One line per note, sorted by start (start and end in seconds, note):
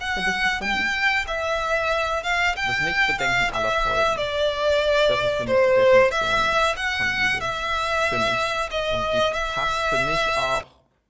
0.00 0.61 F#5
0.61 1.25 G5
1.27 2.23 E5
2.23 2.55 F5
2.55 3.18 G5
3.18 3.50 F5
3.53 4.17 E5
4.17 5.46 D5
5.47 6.11 C5
6.11 6.75 E5
6.76 7.40 F#5
7.40 8.69 E5
8.70 9.33 D#5
9.33 10.62 E5